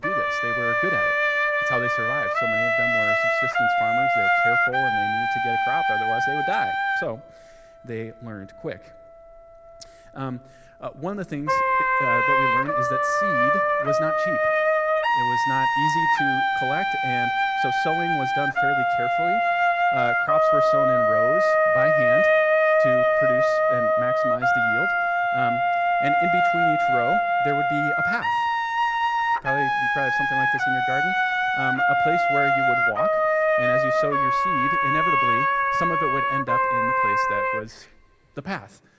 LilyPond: \new Staff \with { instrumentName = "trumpet" } { \time 4/4 \tempo 4 = 51 d''2 e''4 f''4 | g''2 e''2~ | e''4.~ e''16 c''4 d''4 dis''16~ | dis''8. ais''4 g''2 f''16~ |
f''4~ f''16 dis''2~ dis''8.~ | dis''8. f''2.~ f''16 | ais''4 gis''4 fis''4 f''4 | dis''4 cis''2 c''4 | }